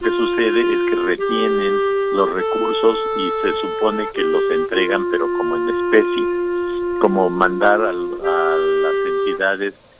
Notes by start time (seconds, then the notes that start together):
0.01 F4
1.17 G4
2.35 A4
4.14 G4
4.68 F4
8.21 G4